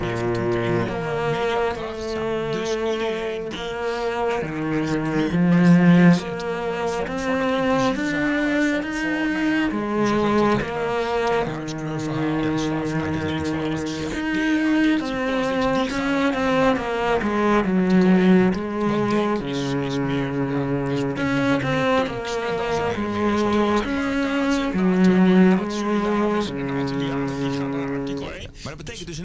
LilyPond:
\new Staff \with { instrumentName = "cello" } { \time 4/4 \tempo 4 = 68 ais,4 ais4 a2 | ais4 dis4 f4 ais4 | c'4 d'4 dis'4 gis4 | ais4 dis2. |
dis'4 c'4 cis'8 c'8 ais8 gis8 | fis4 gis4 cis2 | cis'8 c'8 ais4 gis4 cis'4 | fis4 gis4 cis2 | }